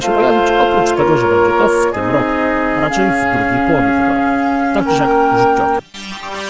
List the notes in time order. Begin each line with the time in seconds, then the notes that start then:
0.00 A3 F4 C5 F5
0.96 A#3 A#4 C#5
1.92 C4 D#4 G#4 D#5
2.89 C#4 F5
4.84 A#3 A#4 G5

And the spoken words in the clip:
się pojawić, oprócz tego, że będzie to w tym roku, a raczej w drugiej połowie tego roku. Tak czy siak, rzućcie okiem.